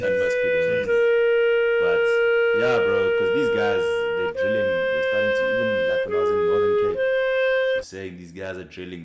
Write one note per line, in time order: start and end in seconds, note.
0.00 0.86 B4
0.86 4.34 A#4
4.34 6.08 C5
6.08 6.94 G#4
6.94 7.81 C5